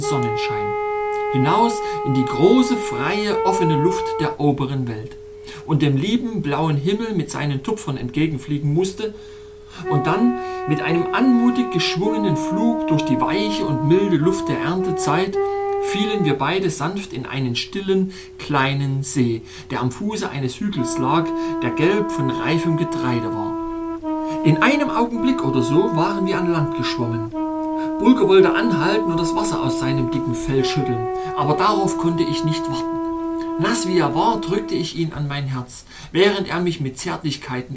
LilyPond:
\new Staff \with { instrumentName = "saxophone" } { \time 4/4 \tempo 4 = 55 gis'2. a'4 | gis'1~ | gis'4 fis'2 dis'4~ | dis'4 e'8 fis'8 g'4 fis'4~ |
fis'2. e'4~ | e'2 dis'4 e'4~ | e'4 dis'4 e'2 | fis'4 e'2. | }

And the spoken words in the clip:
Sonnenschein, hinaus in die große, freie, offene Luft der oberen Welt und dem lieben blauen Himmel mit seinen Tupfern entgegenfliegen musste, und dann mit einem anmutig geschwungenen Flug durch die weiche und milde Luft der Erntezeit fielen wir beide sanft in einen stillen, kleinen See, der am Fuße eines Hügels lag, der gelb von reifem Getreide war. In einem Augenblick oder so waren wir an Land geschwommen. Bulger wollte anhalten und das Wasser aus seinem dicken Fell schütteln, aber darauf konnte ich nicht warten. Nass wie er war, drückte ich ihn an mein Herz, während er mich mit Zärtlichkeiten